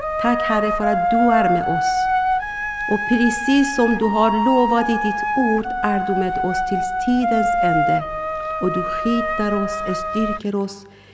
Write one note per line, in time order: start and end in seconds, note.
0.00 0.80 D#5
0.80 1.60 F5
1.60 2.39 F#5
2.39 3.99 G#5
4.00 4.80 A#5
4.80 5.60 G#5
5.62 7.21 F#5
7.21 7.99 F5
7.99 10.39 D#5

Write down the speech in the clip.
Tack Herre för att du är med oss. Och precis som du har lovat i ditt ord är du med oss till tidens ände. Och du skyddar oss, styrker oss,